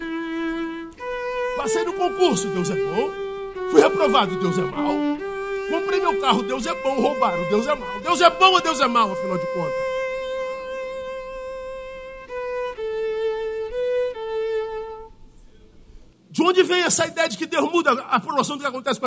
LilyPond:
\new Staff \with { instrumentName = "violin" } { \time 4/4 \tempo 4 = 127 e'2 b'4. a'8 | g'2.~ g'8 fis'8 | g'4 fis'4 d'4 g'4~ | g'2 c''2~ |
c''8 b'8 c''2.~ | c''1~ | c''2 b'4 a'4~ | a'4 b'4 a'2 | }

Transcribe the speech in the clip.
Passei no concurso, Deus é bom. Fui reprovado, Deus é mau. Comprei meu carro, Deus é bom. Roubaram, Deus é mau. Deus é bom ou Deus é mau, afinal de contas? De onde vem essa ideia de que Deus muda a proporção do que acontece com